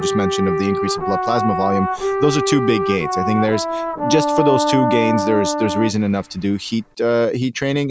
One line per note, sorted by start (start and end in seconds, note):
0.00 0.98 G4
1.00 1.98 F#4
2.00 2.98 G4
2.98 3.47 F#4
3.49 3.97 E4
3.97 5.94 D4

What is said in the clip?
just mentioned of the increase of blood plasma volume. Those are two big gains. I think there's just for those two gains, there's there's reason enough to do heat uh, heat training.